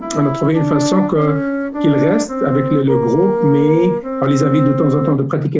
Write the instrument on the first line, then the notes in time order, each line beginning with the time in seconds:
bassoon
0.00 E4
0.52 D4
1.14 C#4
1.72 D4
2.27 C4
2.86 A#3
4.02 C4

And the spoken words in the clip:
on a trouvé une façon qu'ils restent avec le, groupe, mais on les invite de temps en temps de pratiquer